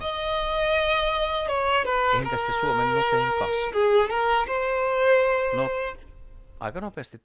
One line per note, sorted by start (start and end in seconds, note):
0.00 1.48 D#5
1.48 1.84 C#5
1.84 2.21 B4
2.24 3.72 A#4
3.73 4.09 G#4
4.09 4.46 A#4
4.46 5.95 C5